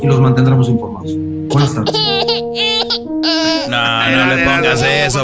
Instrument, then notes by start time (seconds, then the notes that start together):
tuba
0.00 A#3
1.00 D#3
2.04 A#3
3.04 D#4
3.53 C#4
4.05 C4
4.58 A#3